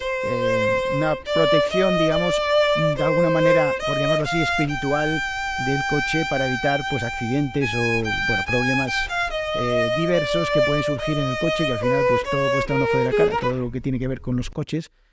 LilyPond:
\new Staff \with { instrumentName = "violin" } { \time 4/4 \tempo 4 = 142 c''2. d''4 | dis''4 d''2 c''4~ | c''4 dis''4 f''4 g''4~ | g''1~ |
g''2 gis''4 g''4 | gis''4 g''8 f''8 dis''2 | d''2 dis''2 | b'4 cis''4 ais'4 gis'8 ais'16 b'16 | }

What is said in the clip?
eh, una protección, digamos, de alguna manera, por llamarlo así, espiritual del coche para evitar pues accidentes o bueno problemas eh, diversos que pueden surgir en el coche que al final pues todo cuesta un ojo de la cara todo lo que tiene que ver con los coches